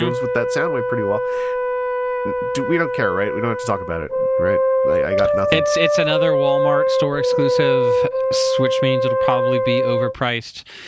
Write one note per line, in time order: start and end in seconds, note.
0.02 4.09 B4
4.09 5.09 C5
5.09 6.08 D5
6.08 7.10 C5
7.12 8.11 B4
8.11 10.14 C5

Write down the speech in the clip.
Goes with that Soundwave pretty well. Do, we don't care, right? We don't have to talk about it, right? I, I got nothing. It's it's another Walmart store exclusive, which means it'll probably be overpriced.